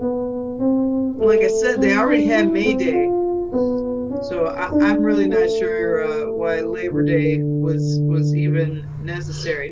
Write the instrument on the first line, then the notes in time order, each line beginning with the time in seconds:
tuba
0.00 B3
0.59 C4
1.18 A3
1.76 C4
2.06 D4
2.34 E4
2.65 C4
2.92 F4
3.52 B3
4.10 C#4
4.71 D4
5.29 A3
6.91 D3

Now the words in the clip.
like I said, they already had May Day. So I, I'm really not sure uh, why Labor Day was was even necessary.